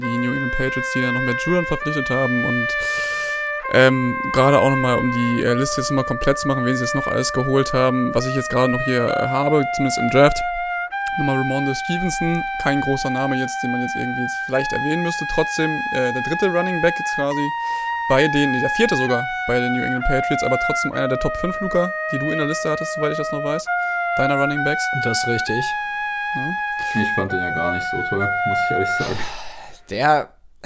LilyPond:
\new Staff \with { instrumentName = "trumpet" } { \time 4/4 \tempo 4 = 66 c''2 d''2 | c''2 d''2~ | d''4 dis''4 f''2 | g''1 |
gis''2. ais''4 | gis''4 fis''4 f''4 dis''4~ | dis''2 f''4 fis''4 | gis''2 fis''4 f''4 | }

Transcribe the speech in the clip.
die New England Patriots, die ja noch mehr Julian verpflichtet haben und ähm, gerade auch nochmal, um die äh, Liste jetzt nochmal komplett zu machen, wen sie jetzt noch alles geholt haben, was ich jetzt gerade noch hier äh, habe, zumindest im Draft. Nochmal Ramondo Stevenson, kein großer Name jetzt, den man jetzt irgendwie jetzt vielleicht erwähnen müsste. Trotzdem äh, der dritte Running Back jetzt quasi bei den, nee, der vierte sogar bei den New England Patriots, aber trotzdem einer der Top 5, Luca, die du in der Liste hattest, soweit ich das noch weiß. Deiner Running Backs. Das ist richtig. Ja. Ich fand den ja gar nicht so toll, muss ich ehrlich sagen. Der,